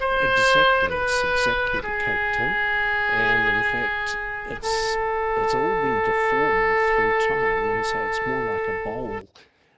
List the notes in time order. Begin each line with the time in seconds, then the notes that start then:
0.00 C5
0.89 B4
1.82 G#4
4.62 A4